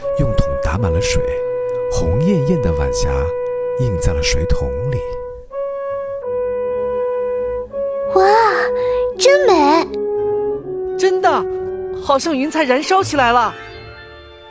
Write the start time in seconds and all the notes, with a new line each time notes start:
0.00 C#5
0.76 B4
5.50 C#5
6.22 B4
7.70 C#5
8.46 B4
9.15 F#4
9.88 G#4
10.63 F#4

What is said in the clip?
用桶打满了水，红艳艳的晚霞映在了水桶里。哇，真美！真的，好像云彩燃烧起来了。